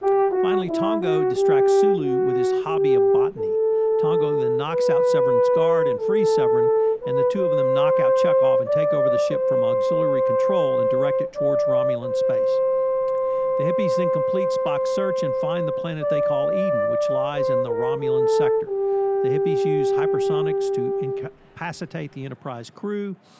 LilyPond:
\new Staff \with { instrumentName = "horn" } { \time 4/4 \tempo 4 = 90 g'8 fis'8 e'8 fis'8 g'4 fis'4 | g'4 a'2 b'4~ | b'4 a'4. b'8 c''4~ | c''4 d''4 c''2~ |
c''4 d''4 c''2~ | c''1 | d''2 c''8 ais'8 a'4 | g'1 | }